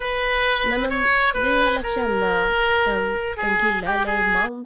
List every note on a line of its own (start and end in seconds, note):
0.00 0.88 B4
0.89 1.34 C#5
1.34 1.79 B4
1.83 3.36 A#4
3.36 3.82 G#4
3.85 4.06 G4
4.06 4.49 G#4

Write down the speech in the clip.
Nej, men vi har lärt känna en, en kille eller man